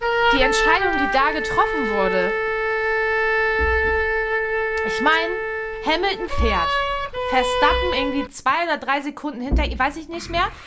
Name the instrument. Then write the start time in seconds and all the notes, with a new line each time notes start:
oboe
0.01 A#4
0.39 A4
0.79 G4
1.19 A4
6.29 C#5
7.13 B4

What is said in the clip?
die Entscheidung, die da getroffen wurde. Ich meine, Hamilton fährt. Verstappen irgendwie zwei oder drei Sekunden hinter, weiß ich nicht mehr.